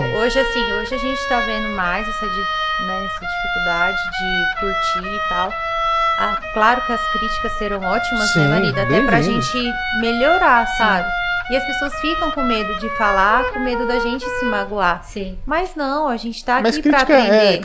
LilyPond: \new Staff \with { instrumentName = "oboe" } { \time 4/4 \tempo 4 = 131 ais'2 cis''2 | dis''2. f''4~ | f''4 fis''4 e''4 dis''4 | e''2 dis''2~ |
dis''4 f''2 cis''4 | dis''4 fis''4 f''4 fis''4 | f''4 fis''4 dis''4 e''8 dis''8 | cis''4 b'8 gis'8 ais'4 b'4 | }